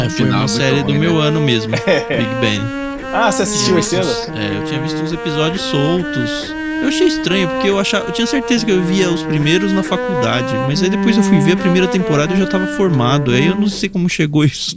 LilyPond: \new Staff \with { instrumentName = "cello" } { \time 4/4 \tempo 4 = 140 dis'4 ais4 a2 | ais4 c'4 cis'4 c'4 | gis4 ais4 dis2 | ais4 c'4 d'4 dis'4~ |
dis'4 c'4 ais2 | dis2 dis'4 b4 | c'4 g2 c'8 b8 | a8 g8 d'4 d4 g4 | }